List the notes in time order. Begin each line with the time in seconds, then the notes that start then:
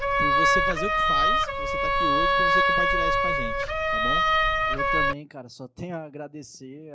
0.00 C#5
0.75 D#5
1.47 C#5
3.68 D#5
4.77 C#5